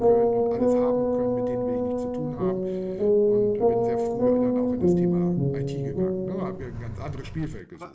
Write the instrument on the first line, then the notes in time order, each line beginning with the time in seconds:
tuba
0.00 A#3
0.58 B3
2.39 F#3
2.98 G#3
3.60 A#3
4.19 B3
4.80 F3
5.36 C#3
5.95 F#3